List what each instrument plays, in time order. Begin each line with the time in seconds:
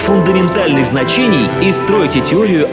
0.00 tuba A3, trombone C4, horn E4, trumpet A4
0.22 tuba G3
0.46 tuba F3, horn F4
0.69 trombone D4, trumpet B4
0.96 tuba E3, trombone E4, horn G4, trumpet C5
1.19 tuba D3, trumpet D5
1.41 tuba C3, trumpet A4
1.88 tuba D3, trombone D4, horn F#4
2.13 trombone C4